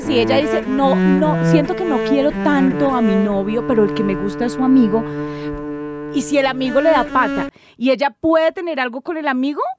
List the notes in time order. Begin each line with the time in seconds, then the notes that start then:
0.03 A2
0.42 A3
0.63 G#3
0.82 F#3
1.23 E3
1.66 A3
2.32 G3
2.52 F#3
2.71 D3
2.89 A3
3.34 D3
6.66 D4
7.09 C#4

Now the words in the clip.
si ella dice, no, no, siento que no quiero tanto a mi novio, pero el que me gusta es su amigo, y si el amigo le da pata y ella puede tener algo con el amigo,